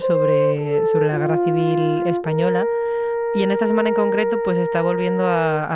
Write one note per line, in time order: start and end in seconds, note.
0.00 0.57 C5
0.57 1.12 A4
1.12 2.23 F4
2.23 5.63 A#4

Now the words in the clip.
sobre, sobre la guerra civil española. Y en esta semana en concreto, pues está volviendo a,